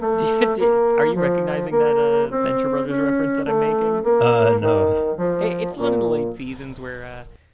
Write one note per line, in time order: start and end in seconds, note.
0.00 0.58 A3
0.58 1.14 A#3
1.14 1.70 F3
1.70 2.28 A#3
2.31 2.88 C4
2.88 3.45 C#4
3.45 4.03 A3
4.03 4.60 A#3
4.60 5.17 D#3
5.17 5.75 F3
5.77 6.35 A#2